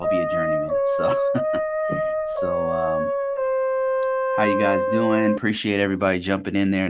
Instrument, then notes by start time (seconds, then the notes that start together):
horn
0.01 D#5
0.68 C#5
1.35 D#5
2.36 C#5
3.36 C5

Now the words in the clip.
I'll be a journeyman. So so um how you guys doing? Appreciate everybody jumping in there.